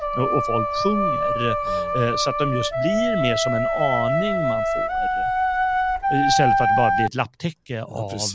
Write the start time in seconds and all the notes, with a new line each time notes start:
0.00 D5
2.70 E5
4.88 F#5
6.01 G5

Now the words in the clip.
och folk sjunger. Mm. Eh, så att de just blir mer som en aning man får. Istället för att det bara blir ett lapptäcke ja, av